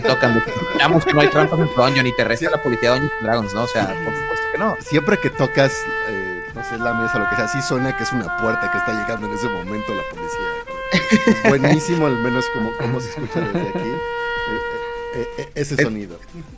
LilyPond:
\new Staff \with { instrumentName = "oboe" } { \time 4/4 \tempo 4 = 124 a'4 b'4 cis''4 b'4~ | b'4 a'2 b'4 | a'2 b'4 a'4~ | a'4. g'8 f'2 |
g'4 f'2 ais'4 | c''4 ais'4 c''2 | ais'2.~ ais'8 a'8 | ais'1 | }